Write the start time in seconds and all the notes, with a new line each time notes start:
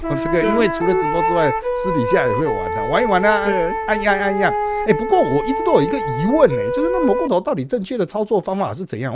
0.02 E4
0.80 A4
1.62 B4
2.44 A4
4.05 G#4
4.87 A4
6.48 B4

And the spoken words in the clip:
这个因为除了直播之外，私底下也会玩的，玩一玩呢，按一按，按一按。哎，不过我一直都有一个疑问呢，就是那蘑菇头到底正确的操作方法是怎样？